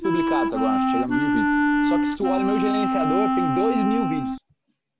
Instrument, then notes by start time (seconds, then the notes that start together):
clarinet
0.00 E4
0.52 C4
1.07 D4
2.20 C4